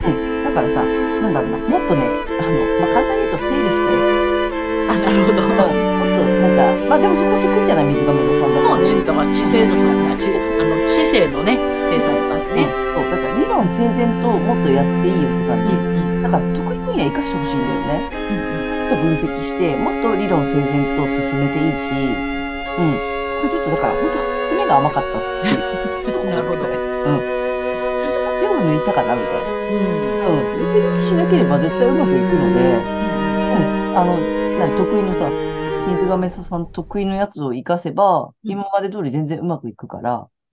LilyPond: <<
  \new Staff \with { instrumentName = "violin" } { \time 4/4 \tempo 4 = 53 a'4. b'8 c''4 d''4 | c''4 d''8 c''8 b'4 a'4 | g'4 c''4 d''4 e''4 | f''1 |
gis''4 f''2.~ | f''2 fis''4 dis''4~ | dis''2. cis''4~ | cis''4 dis''4 b'4 ais'4 | }
  \new Staff \with { instrumentName = "violin" } { \time 4/4 e'2 a'4 b'4 | a'2 g'4 fis'4 | d'4 a'4 g'2 | a'2. ais'4 |
gis'1 | cis''2. b'4~ | b'1 | ais'2~ ais'8 gis'4 g'8 | }
  \new Staff \with { instrumentName = "viola" } { \time 4/4 c'4. d'8 e'4 f'4 | e'4 d'2~ d'8 c'8 | b4 e'4 d'4 c'4~ | c'2. cis'4 |
dis'4 cis'2. | gis'2 fis'2~ | fis'2 gis'2 | fis'8 f'8 dis'2. | }
  \new Staff \with { instrumentName = "cello" } { \time 4/4 a2. gis4 | a8 g8 fis4 g4 d4 | g4 a4 b4 c'4 | f2. ais4 |
c'4 cis'2.~ | cis'4 b4 ais4 b4~ | b4. ais8 gis4 f4 | fis4 g4 gis4 dis4 | }
>>